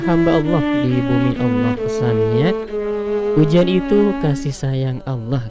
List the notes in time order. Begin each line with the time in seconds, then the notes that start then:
0.00 E4
0.44 D4
0.90 C#4
1.35 B3
1.77 A3
2.68 G#3
3.60 C#4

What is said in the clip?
hamba Allah di bumi Allah pesannya Ujian itu kasih sayang Allah